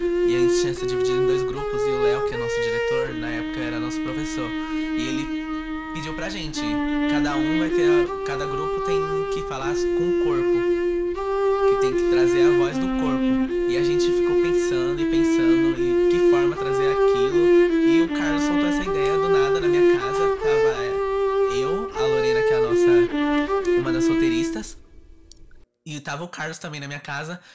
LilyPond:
\new Staff \with { instrumentName = "viola" } { \time 4/4 \tempo 4 = 78 f'4 fis'4 gis'4 ais'4 | dis'1~ | dis'8 d'4 dis'8 f'8 g'4.~ | g'8 f'2 g'4 f'8~ |
f'8 c'4 f'2 e'8~ | e'8 f'4 g'4 f'8 e'8 d'8~ | d'8 g'4 f'8 g'8 a'8 g'4~ | g'8 a'4 f'8 d'8 g'16 f'16 e'4 | }